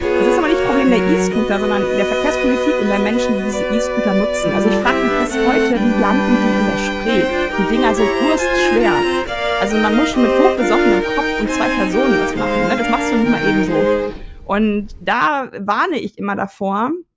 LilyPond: <<
  \new Staff \with { instrumentName = "violin" } { \time 4/4 \tempo 4 = 136 cis''2. dis''4~ | dis''1 | d''2. e''4 | fis''4 g''2.~ |
g''2 ais''4 gis''4 | ais''4 f''4 g''8 f''8 dis''4 | f''4 g''4 gis''4 g''4 | f''2 g''4 c''4 | }
  \new Staff \with { instrumentName = "violin" } { \time 4/4 gis'4 fis'4 ais'4 b'4~ | b'1~ | b'2~ b'8 a'8 g'4 | a'4 b'2. |
c''4 ais'8 c''8 cis''8 c''4. | ais'8 c''8 d''4 dis''4 c''4 | ais'2 c''4 g'4 | c''4 ais'2 gis'4 | }
  \new Staff \with { instrumentName = "viola" } { \time 4/4 f'4 fis'2.~ | fis'1~ | fis'2 f'4 e'8 d'8 | c'4 d'2. |
dis'8 f'8 g'2 f'4~ | f'4 ais'2 g'4 | f'4 dis'2.~ | dis'4 d'4 dis'2 | }
  \new Staff \with { instrumentName = "cello" } { \time 4/4 b4 ais4 fis4 b4~ | b1~ | b2 g4 c'8 b8 | a4 g2. |
c'8 d'8 dis'4 e'4 f'8 dis'8 | d'8 c'8 ais4 dis'4 c'4 | d'4 dis'4 c'4 ais4 | gis4 ais4 dis4 gis4 | }
>>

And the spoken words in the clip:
Das ist aber nicht Problem der E-Scooter, sondern der Verkehrspolitik und der Menschen, die diese E-Scooter nutzen. Also ich frage mich bis heute, wie landen die in der Spree? Die Dinger sind urstschwer. Also man muss schon mit hochbesoffenem Kopf und zwei Personen das machen. Ne? Das machst du nicht mal ebenso. Und da warne ich immer davor,